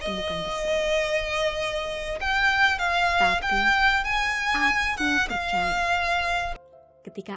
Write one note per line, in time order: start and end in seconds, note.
0.00 2.19 D#5
2.20 2.78 G5
2.78 3.41 F5
3.41 4.04 G5
4.04 4.97 G#5
4.97 5.28 F#5
5.29 6.54 F5